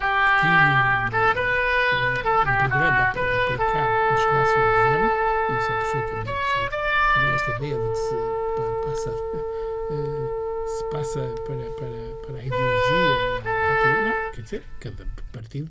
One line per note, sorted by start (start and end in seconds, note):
0.00 1.10 G4
1.12 1.34 A4
1.35 2.24 B4
2.24 2.45 A4
2.45 2.68 G4
2.70 3.14 F#4
3.15 3.58 B4
3.58 6.26 A4
6.26 6.70 C#5
6.71 7.60 D5
7.60 12.50 A4
12.50 13.40 B4
13.45 14.34 A4